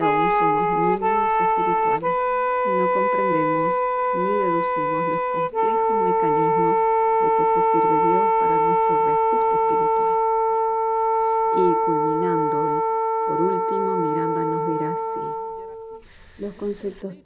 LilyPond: \new Staff \with { instrumentName = "saxophone" } { \time 4/4 \tempo 4 = 120 gis'2 a'2 | b'1~ | b'2. a'4~ | a'1~ |
a'1~ | a'1~ | a'1~ | a'1 | }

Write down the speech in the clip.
aún somos niños espirituales y no comprendemos ni deducimos los complejos mecanismos de que se sirve Dios para nuestro reajuste espiritual. Y culminando, y por último, Miranda nos dirá así, los conceptos